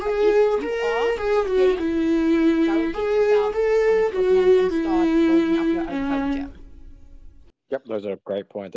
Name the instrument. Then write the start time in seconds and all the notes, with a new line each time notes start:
viola
0.00 G#4
0.62 A#4
1.17 G#4
1.46 F#4
1.78 E4
2.94 G#4
3.52 A4
4.11 F#4
4.70 E4
5.89 C#4